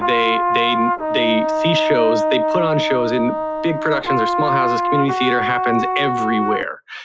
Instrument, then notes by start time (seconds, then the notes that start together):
trombone
0.00 F4
0.98 D#4
4.05 F4
5.08 F#4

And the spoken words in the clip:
They they they see shows. They put on shows in big productions or small houses. Community theater happens everywhere,